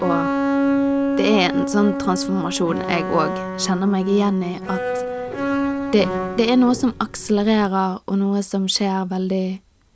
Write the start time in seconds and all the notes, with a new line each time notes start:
0.00 C#4
2.65 F#3
4.66 B3
5.33 C#4
6.02 F#3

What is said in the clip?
Og det er en sånn transformasjon jeg òg kjenner meg igjen i, at det, det er noe som akselererer, og noe som skjer veldig